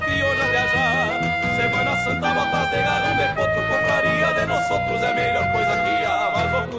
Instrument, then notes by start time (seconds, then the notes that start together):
trumpet
0.00 D#5
1.09 F5
2.23 G5
3.35 D#5
4.47 F5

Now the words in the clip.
criollas de ajá. Semana Santa, botas de garrão de potro Compraria de nós outros é a melhor coisa que há. Mas louco